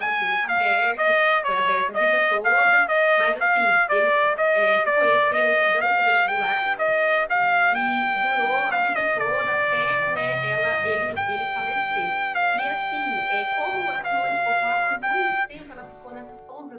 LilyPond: \new Staff \with { instrumentName = "trumpet" } { \time 4/4 \tempo 4 = 124 gis''4 f''4 dis''4 cis''4 | dis''4 f''4 dis''4 f''4 | d''4 dis''4 d''4 dis''4 | f''4 g''4 dis''4 f''4 |
g''2 f''8 dis''8 d''4~ | d''4 dis''2 g''4~ | g''4. f''8 g''2~ | g''4 f''2 g''4 | }